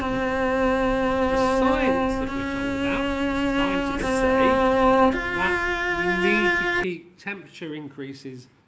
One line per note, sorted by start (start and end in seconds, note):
0.00 2.27 C4
2.27 3.98 C#4
4.02 5.12 C4
5.12 6.84 F4